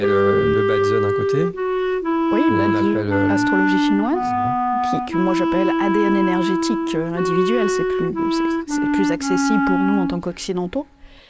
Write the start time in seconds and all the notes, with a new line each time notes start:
0.00 G4
1.53 F#4
2.01 E4
3.07 D4
4.10 B3
5.09 E4
7.13 F#4
8.12 E4
8.66 D4
9.17 C#4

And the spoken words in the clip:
a le, le bad zone d'un côté, oui, bah, euh, astrologie chinoise, qui, que moi j'appelle ADN énergétique euh, individuel, c'est plus, c'est, plus accessible pour nous en tant qu'occidentaux.